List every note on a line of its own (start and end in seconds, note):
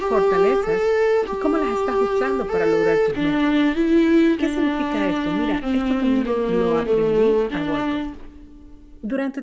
0.00 0.62 G4
0.63 1.25 A4
1.26 2.49 G4
2.49 3.11 A4
3.15 3.75 D4
3.75 4.37 E4
4.38 5.62 D4
5.62 6.24 C4
6.26 6.86 A#3
6.86 7.48 A3
7.51 8.13 D4